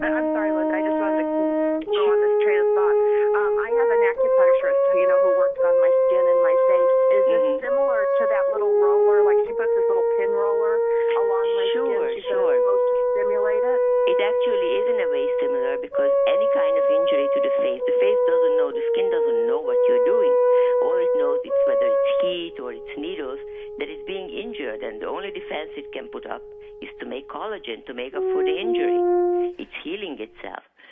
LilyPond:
\new Staff \with { instrumentName = "horn" } { \time 4/4 \tempo 4 = 65 dis'2 gis'2 | ais'8 c''8 cis''4 c''2~ | c''16 cis''4 gis'4 ais'4.~ ais'16~ | ais'4~ ais'16 b'2~ b'8.~ |
b'4~ b'16 cis''2 b'8.~ | b'16 ais'4 b'2 cis''8.~ | cis''16 gis'2.~ gis'8.~ | gis'2~ gis'8 fis'8 f'4 | }